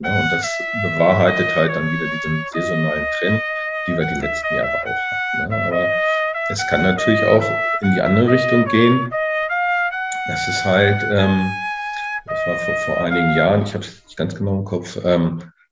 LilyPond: \new Staff \with { instrumentName = "trumpet" } { \time 4/4 \tempo 4 = 142 fis''4 e''2 dis''4 | cis''2 dis''2~ | dis''4. fis''8 e''8 dis''8 e''8 fis''8~ | fis''4 e''8 dis''4. e''8 fis''8~ |
fis''8 dis''4 e''4 fis''8 e''8 dis''8~ | dis''8 cis''4 dis''4 f''4 fis''8~ | fis''2~ fis''8 gis''4.~ | gis''4 dis''2 f''4 | }